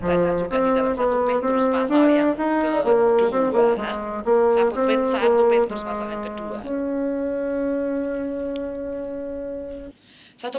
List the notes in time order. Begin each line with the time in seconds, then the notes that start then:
0.01 F3
0.50 C4
0.96 B3
1.41 C4
1.88 D4
2.37 D#4
2.84 A#3
3.31 C4
3.53 A#3
3.76 G#3
4.24 A#3
4.75 C4
5.20 A#3
5.68 G#3
6.62 C#4